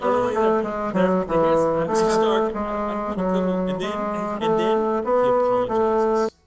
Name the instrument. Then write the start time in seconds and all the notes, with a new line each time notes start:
bassoon
0.01 B3
0.34 A3
0.63 G#3
0.93 F#3
1.27 E3
1.86 A3
2.53 G#3
3.16 F#3
3.81 G#3
4.39 A3
5.04 B3
5.68 A3